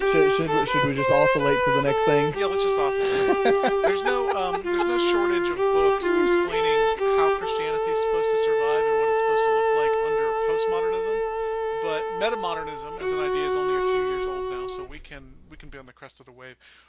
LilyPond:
\new Staff \with { instrumentName = "violin" } { \time 4/4 \tempo 4 = 129 g'4 a'8 b'8 c''4 b'4 | a'4 g'2.~ | g'2 f'2 | g'4 f'4 a'4 g'4 |
a'1~ | a'1~ | a'1 | fis'1 | }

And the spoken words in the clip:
Should should we- should we just oscillate to the next thing? Yeah, let's just oscillate. there's no um, there's no shortage of books explaining how Christianity is supposed to survive and what it's supposed to look like under postmodernism. But metamodernism as an idea is only a few years old now, so we can we can be on the crest of the wave.